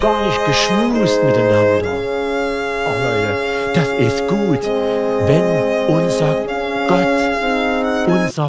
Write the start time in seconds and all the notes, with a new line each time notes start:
0.00 G#3 G#4 C5 D#5
0.91 D#4 G#4 C5
1.83 C#3 C#4 F5
4.61 G#3 C4 D#5
6.43 C#4 F5
7.40 C4 D#4
7.83 F#5
8.08 G#5